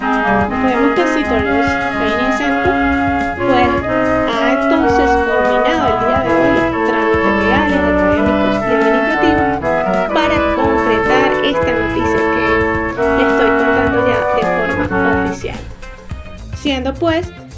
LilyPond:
<<
  \new Staff \with { instrumentName = "flute" } { \time 4/4 \tempo 4 = 125 gis'4 dis''2 f''4 | dis''4 f''2 cis''4 | dis''4 e''4 fis''4 dis''4 | e''2 cis''2 |
d''4 e''2 fis''4 | e''4 d''4 cis''4 b'4~ | b'4 cis''2 e''4~ | e''4 d''4. cis''16 b'16 a'4 | }
  \new Staff \with { instrumentName = "oboe" } { \time 4/4 dis'4 gis'2.~ | gis'1~ | gis'2 fis'2 | e'4 gis'4 a'2~ |
a'4 b'4 a'2 | gis'8 ais'8 b'4 a'2 | gis'4 a'2 fis'4~ | fis'2 gis'4 fis'4 | }
  \new Staff \with { instrumentName = "clarinet" } { \time 4/4 c'8 ais8 c'8 cis'8 dis'8 c'8 cis'4~ | cis'8 c'8 cis'2 f'4 | dis'4 cis'2 b4~ | b4 e'2. |
d'2 cis'4 d'8 cis'8 | b4 e'2 fis'4 | e'2. cis'4~ | cis'4. b4 cis'16 d'16 cis'4 | }
  \new Staff \with { instrumentName = "bassoon" } { \time 4/4 gis8 g8 gis8 ais8 c'8 gis8 cis'4 | gis4 cis2 cis'4 | c'4 cis'4 ais4 b4 | gis4 e4 a4 g4 |
fis4 g4 a4 d4 | e8 fis8 gis4 a4 d4 | e4 a2 ais4~ | ais4 b4 f4 fis4 | }
>>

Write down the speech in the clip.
Recordemos que Citorush Training Center pues ha entonces culminado el día de hoy los trámites legales, académicos y administrativos para concretar esta noticia que le estoy contando ya de forma oficial siendo pues